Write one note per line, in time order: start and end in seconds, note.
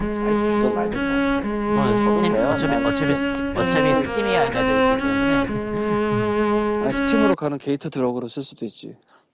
0.00 0.92 G#3
0.94 1.42 C#4
1.42 2.36 G#3
2.36 3.55 C#4
3.56 4.04 C4
4.05 4.52 A#3
4.53 4.99 C4
4.99 5.46 C#4
5.47 6.90 G#3
6.91 7.34 C#4